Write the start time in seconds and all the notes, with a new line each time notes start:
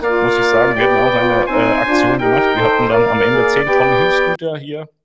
0.00 A#3 F4 D5 F5
0.75 B3 G4 G5
1.15 F4
1.45 C4 D#4 C5 G#5
1.86 D4 F4
2.18 D#4 G4 A#4 G5
2.55 A4 C5
2.90 A#3 A#4 D5 F5
3.29 G#4
3.64 B3 G4 G5